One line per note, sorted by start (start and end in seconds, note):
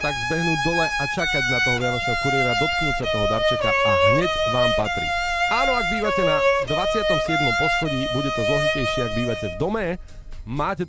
0.00 1.18 G#5
1.18 1.79 F#5
1.80 3.02 F5
3.03 3.61 D#5
3.61 4.21 C#5
4.21 4.82 D#5
4.84 6.04 F5
6.04 6.64 C#5
6.67 7.27 D#5
7.27 7.84 F5
7.84 9.66 D#5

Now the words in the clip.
tak zbehnúť dole a čakať na toho Vianočného kuriéra, dotknúť sa toho darčeka a hneď vám patrí. Áno, ak bývate na 27. poschodí, bude to zložitejšie, ak bývate v dome. Máte